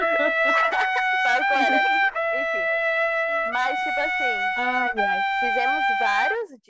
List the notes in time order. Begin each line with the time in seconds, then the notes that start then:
0.00 E5
0.71 F#5
1.40 G5
2.14 E5
3.52 F#5
4.96 G5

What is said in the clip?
Sabe qual era? Enfim. Mas, tipo assim, ai, ai. fizemos vários,